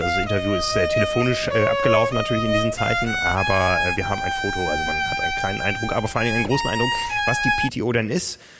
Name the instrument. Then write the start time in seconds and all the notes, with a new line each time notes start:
violin
0.00 F5
0.26 D#5
1.50 C#5
2.11 D#5
2.77 F5
3.06 F#5
3.36 G#5
3.97 G5
6.15 G#5
6.49 A#5
7.09 G#5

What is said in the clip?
Also das Interview ist äh, telefonisch äh, abgelaufen natürlich in diesen Zeiten, aber äh, wir haben ein Foto, also man hat einen kleinen Eindruck, aber vor allen Dingen einen großen Eindruck, was die PTO denn ist.